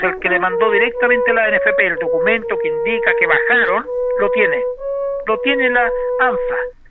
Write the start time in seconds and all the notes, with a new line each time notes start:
0.00 F#4
0.24 F4
0.48 A#4
0.93 B4
1.43 C#5
1.94 B4
2.40 A#4
3.84 B4
4.77 C#5
5.29 B4